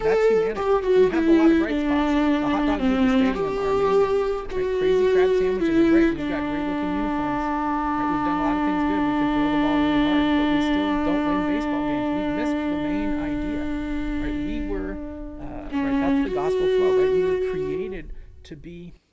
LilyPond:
\new Staff \with { instrumentName = "viola" } { \time 4/4 \tempo 4 = 107 a'4 g'8 fis'8 e'4 d'4~ | d'4 c'4 g'2 | fis'2 e'4 d'4~ | d'1~ |
d'1~ | d'1~ | d'1 | cis'4 fis'2. | }